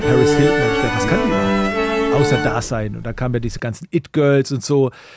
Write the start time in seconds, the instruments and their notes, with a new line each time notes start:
0.00 cello D3, viola D4, violin A4 F#5
0.44 cello D4
0.66 cello C#4
0.85 cello B3, violin B4
1.07 cello A3
1.30 cello G3, violin E5
1.71 cello A3, viola C#4, violin A4
2.16 cello D3, viola A3, violin F#5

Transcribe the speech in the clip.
Paris Hilton, habe ich gedacht, was kann die überhaupt? Außer Dasein. Und da kamen ja diese ganzen It-Girls und so.